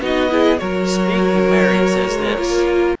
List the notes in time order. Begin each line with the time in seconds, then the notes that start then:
0.00 B3 D#4 F#4 D#5
0.29 E4 G#4
0.58 F#3 F#4 A#4 C#5
2.08 G#3
2.37 A#3 F4